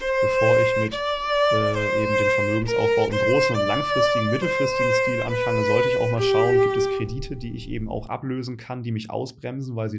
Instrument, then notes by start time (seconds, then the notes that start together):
violin
0.00 C5
0.91 D5
1.74 C5
2.66 A#4
3.11 C5
3.54 D5
4.40 C5
5.27 B4
6.17 G4